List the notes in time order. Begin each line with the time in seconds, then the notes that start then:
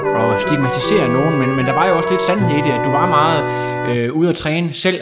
0.00 G3 D4 B4
0.42 F#3 E4
0.61 F#4
0.79 E3 G4 C#5
1.21 C#3
1.58 F#3 F#4 A#4
2.02 E4
2.36 B2 D4 F#4 B4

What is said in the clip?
at stigmatisere nogen, men, men der var jo også lidt sandhed i det, at du var meget øh, ude at træne selv.